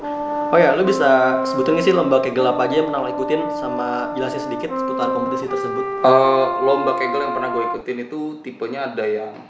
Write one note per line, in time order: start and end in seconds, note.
0.00 0.78 D4
0.81 2.34 C4
2.34 4.67 D4
4.67 5.45 C4
5.48 6.22 G4
6.22 7.78 F4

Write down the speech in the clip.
Oh ya, lu bisa sebutin sih lomba kegel apa aja yang pernah lo ikutin sama jelasin sedikit seputar kompetisi tersebut? Uh, lomba kegel yang pernah gue ikutin itu tipenya ada yang